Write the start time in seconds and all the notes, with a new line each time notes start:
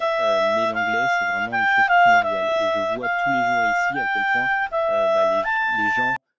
0.00 E5
0.74 F5
1.51 G5
1.88 F5
2.23 E5
3.01 F5
3.93 G5
4.71 E5
5.43 A5